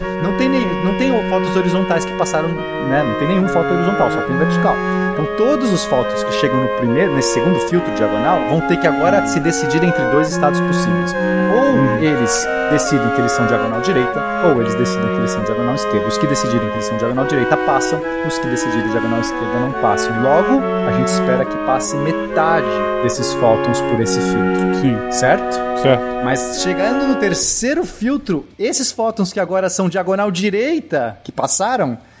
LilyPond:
<<
  \new Staff \with { instrumentName = "clarinet" } { \time 4/4 \tempo 4 = 70 cis''2. dis''4 | f''4 gis''4 dis''2 | cis''4 dis''4 f''4 fis''4 | gis''2 fis''4 f''4 |
fis''8 f''8 dis''2. | fis''4 gis''2 fis''4 | e''4 dis''8 cis''8 dis''4 cis''4 | ais'4 dis''2 cis''4 | }
  \new Staff \with { instrumentName = "flute" } { \time 4/4 ais'2.~ ais'8 c''8 | cis''2. c''4 | ais'4 gis'2 ais'8 c''8 | cis''4 c''4 cis''8 dis''8 cis''4~ |
cis''2 c''2 | b'2 cis''2~ | cis''2 c''4 gis'4 | fis'1 | }
  \new Staff \with { instrumentName = "clarinet" } { \time 4/4 fis'1 | gis'1 | f'4 dis'4 cis'4. dis'8 | f'4 dis'4 ais'4 gis'4 |
fis'8 gis'8 ais'4 gis'2 | fis'4 e'2 fis'8 gis'8 | a'4 dis'8 e'8 fis'4 f'4 | cis'4 b2 cis'4 | }
  \new Staff \with { instrumentName = "cello" } { \time 4/4 fis2. dis4 | cis8 dis8 f8 fis8 gis2 | ais4 c'4 cis'4 ais4 | f4 fis8 gis8 ais8 c'8 cis'8 c'8 |
ais8 gis8 fis4 gis2 | dis'4 e'8 dis'8 cis'8 b8 a8 gis8 | fis4 gis2 cis4 | fis4 b2 ais4 | }
>>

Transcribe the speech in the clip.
Não tem, nem, não tem fótons horizontais que passaram, né? Não tem nenhum fóton horizontal, só tem vertical. Então, todos os fótons que chegam no primeiro, nesse segundo filtro diagonal, vão ter que agora se decidir entre dois estados possíveis. Ou eles decidem que eles são diagonal direita, ou eles decidem que eles são diagonal esquerda. Os que decidirem que eles são diagonal direita passam, os que decidirem diagonal esquerda não passam. Logo, a gente espera que passe metade desses fótons por esse filtro. Sim, Certo? certo. Mas chegando no terceiro filtro, esses fótons que agora são diagonal direita, que passaram,